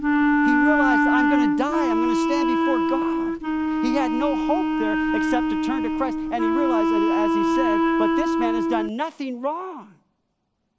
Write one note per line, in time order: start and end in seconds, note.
0.00 1.68 D4
1.68 3.37 E4
3.41 6.35 D#4
6.35 8.88 E4